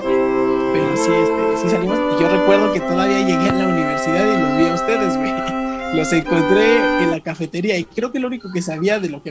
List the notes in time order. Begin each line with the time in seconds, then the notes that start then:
0.00 C3 E4 G4 C5
0.93 A3 A4
1.84 B3 D4 G4 D5
2.76 C4 E5
5.78 F5
6.24 B3 D4 G5